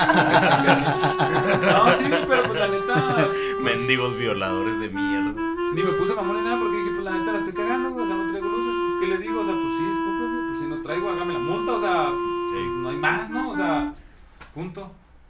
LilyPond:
\new Staff \with { instrumentName = "clarinet" } { \time 4/4 \tempo 4 = 138 dis'4 cis'4 fis'2~ | fis'2 g'2~ | g'2~ g'16 e'4 d'8.~ | d'16 e'8 f'8 g'4 f'4.~ f'16~ |
f'16 e'4 f'4 e'4 f'8.~ | f'4~ f'16 e'2~ e'8.~ | e'4 f'2.~ | f'2~ f'8 dis'8 d'4 | }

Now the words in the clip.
No, sí, pero pues la neta. pues, Mendigos violadores de mierda. Ni me puse mamón ni nada porque dije, pues la neta la estoy cagando, güey. O sea, no traigo luces, pues ¿qué les digo? O sea, pues sí, discúlpeme, pues si no traigo, hágame la multa, o sea, pues, no hay más, ¿no? O sea, punto.